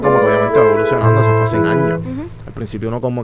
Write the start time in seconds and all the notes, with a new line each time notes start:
0.00 G#3 F4 B4 D5
0.26 E4
0.49 A3 A4 C5
0.75 G#4 B4
1.00 A2 A4 C5
1.51 E3 G#4 B4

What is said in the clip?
como que obviamente va evolucionando, eso fue hace años. Al principio uno como